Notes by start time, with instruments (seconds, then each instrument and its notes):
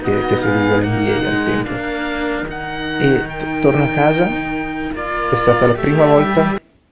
0.00 cello B3 D#4, flute F#4, oboe D#5
0.41 flute G#4, oboe F5
0.82 cello A#3, flute A#4, oboe F#5
1.24 cello G#3
1.63 cello A#3 D4, oboe F5
2.42 cello D#3 D#4
2.49 oboe F#5
3.28 oboe G5
4.93 cello A#3 F4, oboe D5
5.74 cello A3 G4, oboe E5
6.16 cello G3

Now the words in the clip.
che, che seguivo l'NBA al tempo. E t- torno a casa, è stata la prima volta